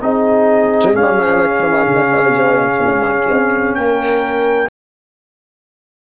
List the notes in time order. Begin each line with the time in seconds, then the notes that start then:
0.00 C4 D#4 G#4 D#5
0.93 C#4 F5
1.86 C#3
2.83 C#4
3.30 C4
3.74 A#3 A#4 G5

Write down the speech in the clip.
Czyli mamy elektromagnes, ale działający na magię, okej. Okay.